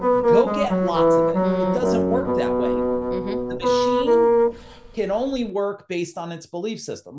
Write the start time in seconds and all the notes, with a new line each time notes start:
0.00 B3
0.22 A#3
0.45 G#3
0.68 F#3
0.92 E3
1.33 F#3
1.80 F#2
2.23 B2
3.61 B3
4.05 A#3